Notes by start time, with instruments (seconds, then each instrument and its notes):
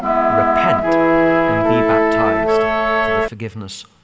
0.00 bassoon G#3, clarinet B3, oboe E4, flute E5
0.82 bassoon E3, clarinet E4, oboe G#4
1.62 bassoon A3, oboe A4
2.45 clarinet A4, oboe C#5